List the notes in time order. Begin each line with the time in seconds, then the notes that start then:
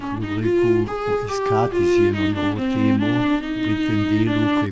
0.00 D4
0.22 D#4
0.42 F4
0.87 G#4
1.28 G4
1.71 F4
2.13 D#4
2.33 D4
2.56 C4
2.99 D4
3.41 D#4
4.26 D4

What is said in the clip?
kako rekel, poiskati si eno novo temo pri tem delu, ko je